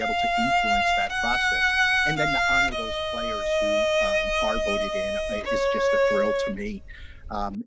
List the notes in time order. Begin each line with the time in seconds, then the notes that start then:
0.00 F5
1.09 F#5
2.16 F5
2.71 D#5
5.44 C#5